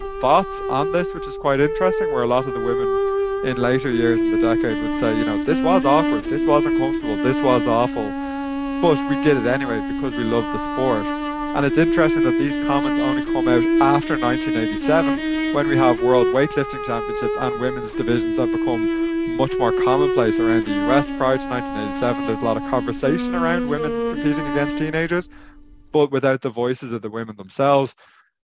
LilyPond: \new Staff \with { instrumentName = "viola" } { \time 4/4 \tempo 4 = 77 g'2 a'4 g'4~ | g'4 e'4 d'4 c'8 d'8 | e'4 d'4 cis'2~ | cis'4 d'2 e'4 |
d'4 e'4 dis'4 cis'8 dis'8 | e'8 fis'8 gis'2 e'4~ | e'4 fis'4 e'8 d'8 cis'4~ | cis'4. b4 ais8 d'4 | }